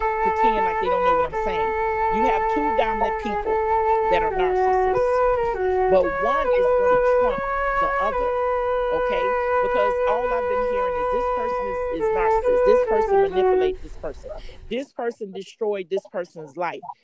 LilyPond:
\new Staff \with { instrumentName = "flute" } { \time 4/4 \tempo 4 = 140 a'2 b'4 a'4~ | a'2.~ a'8 gis'8 | a'2 fis'4. b'8~ | b'8 ais'8 fis'4 cis''4 b'4~ |
b'4 cis''2 b'4~ | b'1~ | b'1 | a'4 b'4 a'8 g'8 fis'4 | }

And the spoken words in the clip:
pretend like they don't know what I'm saying. You have two dominant people that are narcissists, but one is gonna trump the other. Okay, because all I've been hearing is this person is, is narcissist, this person manipulate this person, this person destroyed this person's life.